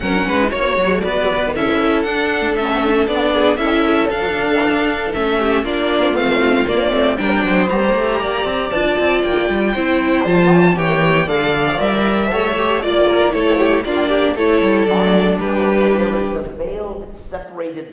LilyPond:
<<
  \new Staff \with { instrumentName = "violin" } { \time 4/4 \tempo 4 = 117 fis''4 cis''4 d''4 e''4 | fis''4 e''4 d''4 e''4 | f''2 e''4 d''4 | f''4 d''4 g''4 ais''4~ |
ais''4 a''4 g''2 | a''4 g''4 f''4 e''4~ | e''4 d''4 cis''4 d''4 | cis''4 d''4 b'2 | }
  \new Staff \with { instrumentName = "violin" } { \time 4/4 ais'8 b'8 cis''4 b'4 a'4~ | a'2~ a'8 gis'8 a'4~ | a'2~ a'8 g'8 f'4~ | f'2 ais'8 c''4. |
d''2. c''4~ | c''4 cis''4 d''2 | cis''4 d''8 ais'8 a'8 g'8 f'8 g'8 | a'2 g'2 | }
  \new Staff \with { instrumentName = "viola" } { \time 4/4 cis'4 fis'2 e'4 | d'4 cis'4 d'4 e'4 | d'2 cis'4 d'4 | c'4 ais8 c'8 d'4 g'4~ |
g'4 f'2 e'4 | f'4 g'4 a'4 ais'4 | a'8 g'8 f'4 e'4 d'4 | e'4 d'2. | }
  \new Staff \with { instrumentName = "cello" } { \time 4/4 fis8 gis8 ais8 fis8 b4 cis'4 | d'4 a4 b4 cis'4 | d'2 a4 ais4 | a4 ais8 a8 g8 fis8 g8 a8 |
ais8 c'8 d'8 c'8 ais8 g8 c'4 | f4 e4 d4 g4 | a4 ais4 a4 ais4 | a8 g8 fis4 g2 | }
>>